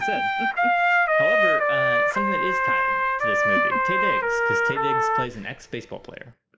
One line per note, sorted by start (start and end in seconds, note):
0.00 0.53 G5
0.56 1.07 F5
1.07 1.59 D#5
1.60 2.12 D5
2.14 3.19 C5
3.19 3.71 D5
3.71 4.22 C5
4.22 4.74 A#4
4.75 5.28 A4